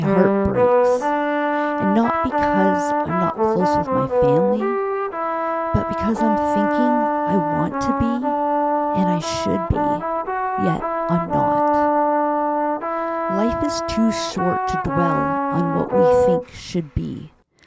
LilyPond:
\new Staff \with { instrumentName = "trombone" } { \time 4/4 \tempo 4 = 117 g4 b4 d'2 | e'8 d'4. e'8 a8 d'8 c'8 | b4 g'4 e'2 | d'2. cis'4 |
d'2 e'4 d'8 e'8 | fis'4 e'4 d'2~ | d'4 e'2. | fis'4 cis'2 b4 | }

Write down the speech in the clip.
heart breaks. And not because I'm not close with my family, but because I'm thinking I want to be and I should be, yet I'm not. Life is too short to dwell on what we think should be.